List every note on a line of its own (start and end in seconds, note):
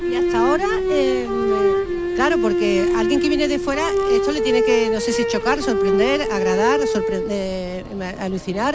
0.00 0.60 F4
0.60 1.21 F#4
1.25 1.85 G4
1.85 3.71 F4
3.72 4.34 G4
4.34 4.95 A4
4.95 5.42 A#4
5.42 5.57 A4
5.60 6.21 G4
6.21 7.44 A4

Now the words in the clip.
Y hasta ahora, eh, claro, porque alguien que viene de fuera, esto le tiene que, no sé si chocar, sorprender, agradar, sorprender, alucinar.